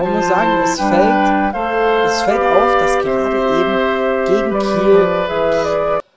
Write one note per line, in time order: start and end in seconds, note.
0.00 0.78 F3
0.00 0.40 F4
0.00 0.77 C5
0.00 0.75 A5
0.40 0.77 E4
0.77 1.53 G3
0.77 1.52 D4
0.77 1.52 B4
0.77 1.52 G5
1.52 2.28 A3
1.52 2.26 A4
1.52 2.28 C5
1.52 3.02 F5
2.26 3.03 B3
2.26 5.26 G4
2.26 3.04 D5
3.03 4.50 C4
3.03 4.49 C5
3.03 4.53 E5
4.49 4.88 G3
4.49 5.99 B4
4.49 5.28 D5
4.91 5.28 F3
5.26 6.00 E3
5.26 6.00 G#4
5.26 5.64 E5
5.64 6.00 D5